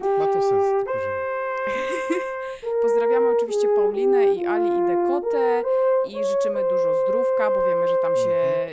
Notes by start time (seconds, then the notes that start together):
0.00 G4
0.86 C5
2.62 A#4
3.48 G#4
3.92 G4
4.36 F4
5.22 A#4
5.63 C5
6.13 C#5
6.54 C5